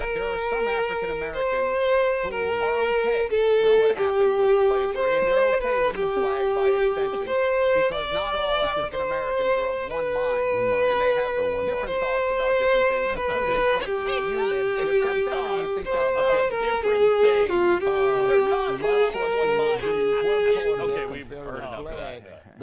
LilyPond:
\new Staff \with { instrumentName = "violin" } { \time 4/4 \tempo 4 = 91 ais'2 c''4. ais'8~ | ais'4 a'4 g'4. c''8~ | c''8 b'8 g'2 c''4 | d''4. c''4. b'4~ |
b'2 c''2 | b'4 g'2. | c''4 ais'8 gis'4 f'8 g'4~ | g'8 gis'8 ais'4 gis'2 | }